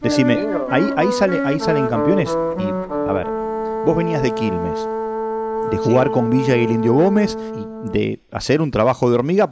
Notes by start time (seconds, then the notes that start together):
0.01 D4
0.66 C#4
0.97 B3
1.26 C#4
1.59 A3
1.91 D3
2.23 E3
2.55 F#3
2.88 D3
3.21 A3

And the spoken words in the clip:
Decime, Ahí, ahí, sale, ahí salen campeones y, a ver, Vos venías de Quilmes, de jugar con Villa y el Indio Gómez y de hacer un trabajo de hormiga